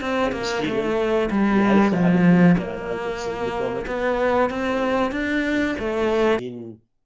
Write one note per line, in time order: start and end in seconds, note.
0.00 0.32 C4
0.32 0.64 A#3
0.65 1.29 A3
1.30 1.91 G3
1.91 2.55 F3
2.57 3.85 A#3
3.86 4.49 B3
4.49 5.11 C4
5.11 5.75 D4
5.79 6.39 A3